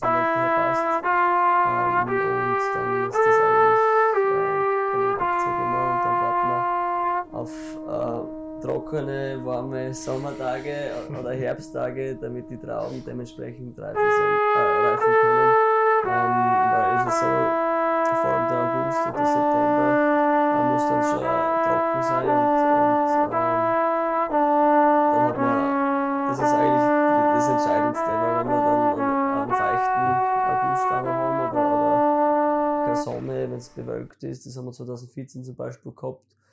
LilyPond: \new Staff \with { instrumentName = "trombone" } { \time 4/4 \tempo 4 = 58 e'4 f'4 g'4 a'4 | g'4 f'2 dis'4~ | dis'1~ | dis'4. gis'4 a'4 fis'8~ |
fis'8 e'2 d'4.~ | d'8 e'4 d'4 e'4 d'8~ | d'8 cis'4 d'4. e'8 d'8 | cis'8 fis'4. e'8 d'4. | }